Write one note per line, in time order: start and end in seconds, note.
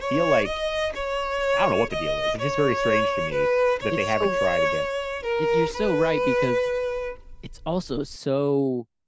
0.00 0.45 C#5
0.45 0.92 D#5
0.94 1.90 C#5
1.90 2.38 D#5
2.38 3.31 C#5
3.31 3.79 B4
3.80 5.23 C#5
5.23 5.70 A#4
5.73 7.16 B4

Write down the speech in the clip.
feel like I don't know what the deal is. It's just very strange to me that they haven't so- tried again. it, you're so right because it's also so